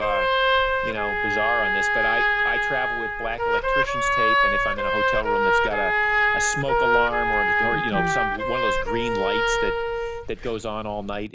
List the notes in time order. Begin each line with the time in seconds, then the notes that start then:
0.00 C5
0.96 G#4
3.38 A#4
3.62 C5
3.85 C#5
4.77 C5
5.24 A#4
5.71 G#4
6.67 A#4
7.11 G#4
7.92 G4
8.38 C5
8.85 A#4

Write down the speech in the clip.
uh, you know bizarre on this, but I I travel with black electrician's tape, and if I'm in a hotel room that's got a a smoke alarm or a, or you know mm-hmm. some one of those green lights that that goes on all night